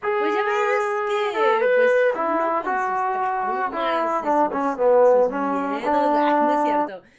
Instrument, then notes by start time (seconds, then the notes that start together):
trombone
0.02 G#4
1.34 A4
1.60 B4
2.15 E4
2.65 F#4
3.72 E4
4.23 D4
4.52 C#4
4.76 B3
5.30 C#4
5.85 D4